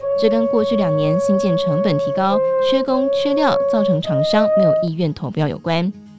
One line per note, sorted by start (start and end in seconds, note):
0.00 2.29 C#5
2.29 2.87 C5
2.87 4.02 C#5
4.04 4.88 D#5